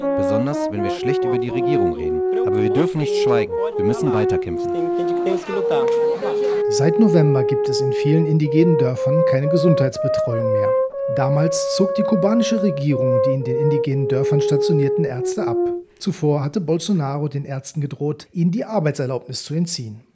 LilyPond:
\new Staff \with { instrumentName = "horn" } { \time 4/4 \tempo 4 = 121 cis'4 dis'8 f'8 fis'4 f'4 | fis'2 gis'4 ais'8 gis'8 | fis'4 f'2 ais'4~ | ais'8 gis'2.~ gis'8~ |
gis'4 ais'4 c''4 cis''4 | dis''8. cis''16 c''4 cis''2~ | cis''2 c''4 ais'4 | gis'2~ gis'8 fis'8 f'4 | }